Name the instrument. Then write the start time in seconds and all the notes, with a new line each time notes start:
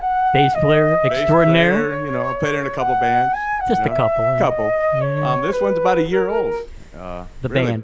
flute
0.00 F#5
0.54 D#5
1.08 E5
1.68 C#5
2.78 F#5
3.33 G#5
3.60 F#5
3.89 E5
4.46 D#5
5.01 C#5
5.52 B4
6.11 A#4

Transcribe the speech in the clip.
Bass player bass player, you know, I played in a couple bands. Just you a couple, yeah. Couple. Yeah. Um, this one's about a year old. Uh, The really. band.